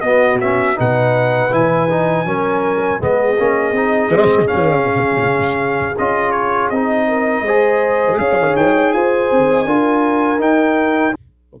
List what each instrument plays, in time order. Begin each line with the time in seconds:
0.00 tuba B3, trombone B3, horn F#4, trumpet D#5
0.40 trombone C#4, trumpet E5
0.75 tuba B2, trombone D#4, horn B4, trumpet F#5
1.51 tuba E3, trombone E4, trumpet G#5
1.89 trombone D#4
2.24 tuba F#3, trombone C#4, horn A#4
2.99 tuba G#3, trombone B3, horn G#4, trumpet D#5
3.37 tuba A#3, trombone C#4
3.71 tuba C4, trombone D#4
4.09 tuba G#3, trombone C4
4.46 trombone C#4, tuba C#4, trumpet F5
5.20 tuba C#3
5.98 tuba C#4, trombone F4, trumpet D#5
6.31 trumpet C#5
6.69 tuba C4, trombone D#4, trumpet D#5
7.07 horn A#4
7.41 tuba G#3, horn C5
7.47 trombone G#4
8.17 tuba C#4, horn C#5, trumpet F5
8.56 tuba D#4, trumpet G5
8.92 tuba F4, horn C5, trumpet G#5
9.31 tuba C4
9.65 tuba D4, trombone F4, horn A#4
10.38 trombone D#4, tuba D#4, trumpet G5